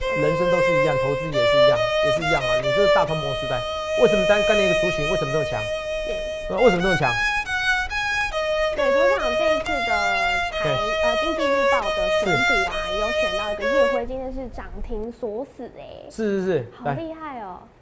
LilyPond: \new Staff \with { instrumentName = "violin" } { \time 4/4 \tempo 4 = 137 c''2. d''4 | dis''4 f''8 dis''8 d''4 dis''4~ | dis''1~ | dis''2. f''8 fis''8 |
gis''4 fis''4 gis''4 dis''4 | cis''4 dis''4 f''2 | dis''2 cis''4 dis''4 | f''4 dis''2 cis''4 | }